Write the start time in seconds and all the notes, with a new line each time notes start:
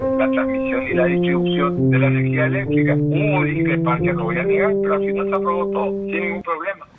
0.00 C4
0.91 F3
1.76 C3
2.65 D3
3.53 E3
3.99 F3
4.42 G3